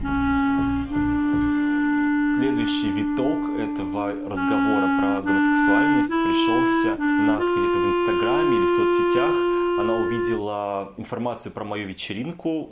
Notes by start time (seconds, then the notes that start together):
0.02 C#4
0.88 D4
4.33 C#4
5.23 D4
6.08 E4
6.96 D4
7.37 F4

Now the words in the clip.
Следующий виток этого разговора про гомосексуальность пришелся у нас где-то в Инстаграме или в соцсетях. Она увидела информацию про мою вечеринку.